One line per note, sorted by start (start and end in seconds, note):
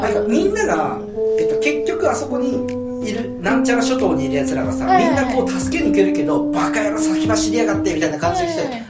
0.00 1.13 G#3
1.13 2.28 A3
2.28 3.44 B3
3.47 5.77 C4
5.80 6.90 D4
6.90 8.05 D#4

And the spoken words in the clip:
なんかみんなが、えっと、結局あそこにいるなんちゃら諸島にいるやつらがさ、みんなこう助けに行けるけどバカ野郎先走りやがってみたいな感じで来て、はいはい。